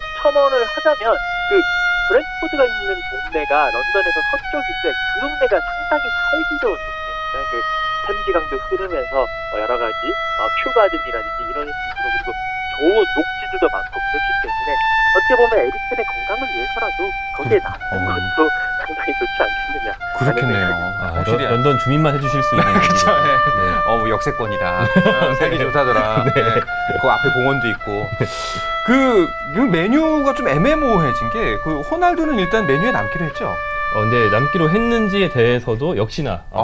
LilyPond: \new Staff \with { instrumentName = "oboe" } { \time 4/4 \tempo 4 = 54 dis''4 f''4 fis''4 gis''4 | fis''4 f''4 dis''2 | e''2~ e''8 fis''16 g''16 fis''4~ | fis''8 g''8 a''4 g''2 |
fis''4 g''4 f''4 e''4 | d''2 c''4 d''8 e''8 | f''4 e''2 d''4~ | d''4 cis''4 d''2 | }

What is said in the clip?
첨언을 하자면, 그, 브렌트포드가 있는 동네가 런던에서 서쪽인데, 그 동네가 상당히 살기 좋은 동네입니다. 이게 템지강도 흐르면서, 뭐 여러 가지, 어, 큐가든이라든지 이런 식으로, 그리고 좋은 녹지들도 많고, 그렇기 때문에, 어떻게 보면 에릭센의 건강을 위해서라도 거기에 남는 어. 것도 상당히 좋지 않겠느냐. 그렇겠네요. 아, 런, 런던 주민만 해주실 수 있는 그렇죠. 예. 네. 어, 뭐 역세권이다. 어, 살기 좋다더라. 네. 그 앞에 공원도 있고. 그, 그 메뉴가 좀 애매모호해진 게, 그 호날두는 일단 메뉴에 남기로 했죠. 어, 근데 남기로 했는지에 대해서도 역시나 어,